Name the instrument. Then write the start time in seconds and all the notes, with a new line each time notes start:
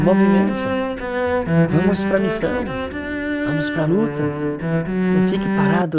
cello
0.00 G3
0.48 C4
0.99 B3
1.46 E3
1.69 F#3
1.93 G3
2.17 A3
2.43 B3
2.66 C4
2.91 D4
3.86 D3
4.61 E3
4.86 F#3
5.36 G3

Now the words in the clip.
movimente. Vamos para a missão, vamos para a luta. Não fique parado